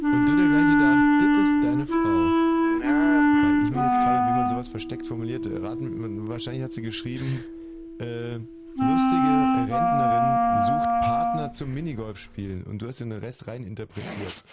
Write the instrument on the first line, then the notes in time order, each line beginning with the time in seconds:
clarinet
0.00 D4
1.88 E4
2.82 D4
3.72 B3
4.62 E4
8.76 C4
9.68 A#3